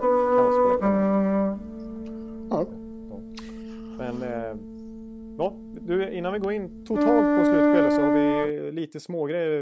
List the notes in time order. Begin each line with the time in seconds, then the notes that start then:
0.00 B3
0.80 G3
1.54 A3
6.93 D4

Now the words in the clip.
kaos på läktarna. Ja. ja. Men eh, Ja, du, innan vi går in totalt på slutspelet så har vi lite smågrejer vi